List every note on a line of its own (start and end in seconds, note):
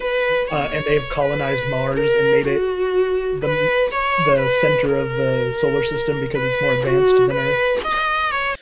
0.00 0.47 B4
0.47 1.20 C#5
1.20 1.94 B4
1.96 2.44 A#4
2.44 3.41 F#4
3.41 3.90 B4
3.91 4.37 C#5
4.37 4.85 B4
4.88 6.34 A#4
6.34 6.83 B4
6.85 7.30 F#4
7.30 7.78 B4
7.83 8.31 D#5
8.31 8.55 C#5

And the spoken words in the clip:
Uh, and they've colonized Mars and made it the the center of the solar system because it's more advanced than Earth.